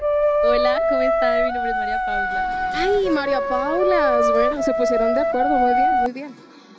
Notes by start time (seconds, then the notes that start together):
0.00 D5
0.74 E5
1.48 F#5
3.03 C#5
3.78 D5
4.56 E5
5.32 F#5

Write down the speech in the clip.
Hola, ¿cómo están? Mi nombre es María Paula. Ay, María Paula, bueno, se pusieron de acuerdo, muy bien, muy bien.